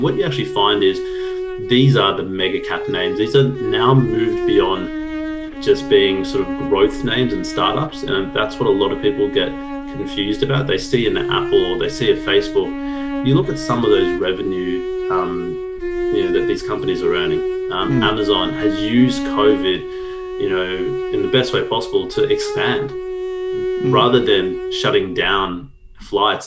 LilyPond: \new Staff \with { instrumentName = "viola" } { \time 4/4 \tempo 4 = 76 fis'2. gis'4~ | gis'8 fis'8 f'4 dis'4 cis'4~ | cis'4 dis'4 cis'2~ | cis'2 f'4 dis'4 |
cis'4 dis'8 f'8 fis'2 | f'4 fis'4. e'8 dis'4 | cis'4 fis'2. | gis'4 fis'2. | }